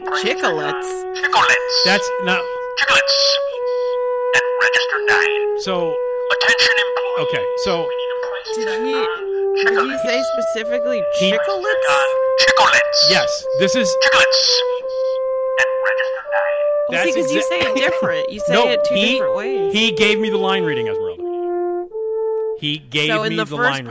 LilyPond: \new Staff \with { instrumentName = "horn" } { \time 4/4 \tempo 4 = 85 fis'2 b'2 | cis''4 b'2 gis'4 | b'1 | a'4 g'4 e''4 d''4~ |
d''8 c''4. d''4 c''4~ | c''8 b'8 c''2 d''4 | c''2 d''4 c''8 g'8 | a'2 f'4 a'4 | }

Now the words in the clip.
Chicklets? Chicklets. that's not chicklets. At register 9. so. Attention employees. Okay, so We need a price Did he? Did he say specifically He- chicklets? chicklets. yes, this is Chicklets. At register 9. Well, see, that's because you say it different. You say no. it two he, different ways. He gave me the line reading, Esmeralda. He gave so me in the, the first line reading.